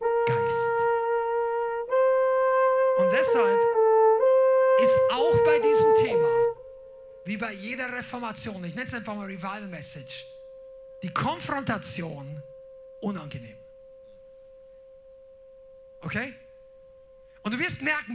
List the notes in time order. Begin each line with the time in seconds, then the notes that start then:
0.01 A#4
1.88 C5
3.27 A#4
3.73 A4
4.19 C5
5.16 A#4
5.61 A4
6.11 A#4
6.55 C5